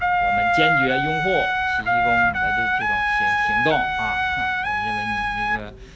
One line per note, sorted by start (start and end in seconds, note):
0.00 0.87 F5
0.87 1.81 F#5
1.85 2.32 F5
2.34 2.80 F#5
2.80 3.70 G#5
3.70 4.63 F#5
4.63 5.57 G#5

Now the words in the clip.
我们坚决拥护齐僖公你的这这种行行动啊啊，认为你那个